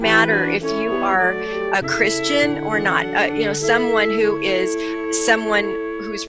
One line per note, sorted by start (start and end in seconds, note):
0.00 0.60 E3
0.00 0.29 E4
0.00 0.28 G4
0.00 0.61 B4
0.28 0.59 D4
0.28 0.58 F#4
0.59 0.89 A3
0.59 0.87 C#4
0.59 1.19 E4
0.59 1.18 C#5
0.87 1.18 G3
0.87 1.17 B3
1.18 1.78 F#3
1.18 1.78 A3
1.18 1.49 F#4
1.18 1.78 D5
1.51 1.80 G4
1.80 2.40 C#3
1.80 2.71 E4
1.80 6.27 A4
1.80 2.41 E5
2.41 2.70 D3
2.41 3.61 F#5
2.70 3.00 E3
2.70 2.86 D4
2.86 3.00 C#4
3.00 3.30 F#3
3.00 3.60 D4
3.30 3.60 D3
3.60 6.27 A3
3.60 6.27 E4
3.60 4.22 E5
4.22 6.27 C#5